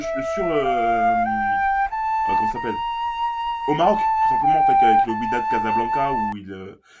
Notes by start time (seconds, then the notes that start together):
0.00 E5
0.63 F5
1.24 G5
1.90 A5
2.53 A#5
3.80 A5
4.42 G5
5.07 A5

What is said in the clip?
Sur, comment ça s'appelle? Au Maroc, tout simplement, en fait, avec le Wydad Casablanca, où il, euh,